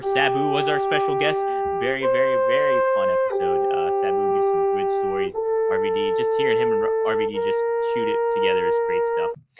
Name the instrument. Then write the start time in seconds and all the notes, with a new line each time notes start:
horn
0.02 G4
2.01 C5
3.31 G4
5.33 A4
7.34 A#4